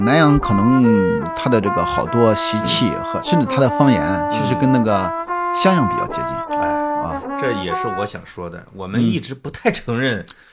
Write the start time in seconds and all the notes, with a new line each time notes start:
0.00 G4
0.42 F4
0.83 A#4
1.21 E4
1.64 F4
2.05 E4
3.25 D4
3.44 C4
3.65 D4
4.87 E4
5.27 F4
6.10 E4
6.47 D4
7.09 C#4
7.23 B3 C#4
7.70 F#4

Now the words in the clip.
南阳可能它的这个好多习气和甚至它的方言，其实跟那个襄阳比较接近。哎啊，这也是我想说的。我们一直不太承认